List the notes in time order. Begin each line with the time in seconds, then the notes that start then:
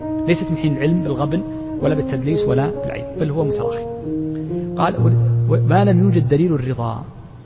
0.00 D#4
1.80 C4
2.28 G#3
2.73 C#4
3.14 F#3
3.38 G#3
3.59 A#3
4.02 D#3
4.49 F3
4.96 A#2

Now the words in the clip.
ليست من حين العلم بالغبن ولا بالتدليس ولا بالعيب بل هو متراخي. قال ما لم يوجد دليل الرضا.